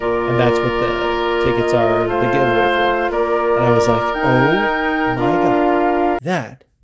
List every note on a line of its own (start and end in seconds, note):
0.00 1.01 A#2
0.00 4.14 F4
0.00 2.05 A#4
0.00 1.55 D5
1.02 2.06 A#3
1.56 2.08 D#5
2.06 3.09 A3
2.06 3.11 C5
2.06 3.12 F5
3.09 4.12 A#3
3.09 6.19 A#4
3.09 4.14 D5
4.13 5.16 D#4
4.13 5.17 G5
5.16 6.19 D4
5.16 6.19 F4
5.16 6.19 F5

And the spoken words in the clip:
And that's what the tickets are the giveaway for. And I was like, oh my God, that